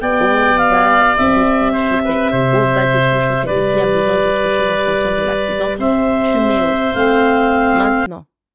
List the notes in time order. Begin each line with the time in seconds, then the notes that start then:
0.00 B3 G4 D5 G5
0.58 F5
1.16 C4 E5
1.72 C5
2.04 B4
2.31 C3 C5
3.46 G3 B4 D5
5.78 C4 C5 E5
6.94 A3 C4 F5